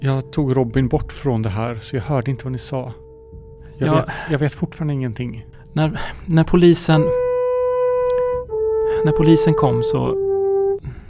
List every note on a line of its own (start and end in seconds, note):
0.00 6.92 A4
6.92 8.45 B4
8.48 10.02 A4
10.03 10.79 G4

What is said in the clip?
Jag tog Robin bort från det här så jag hörde inte vad ni sa. Jag, Ja. vet, jag vet fortfarande ingenting. När, när polisen... När polisen kom så...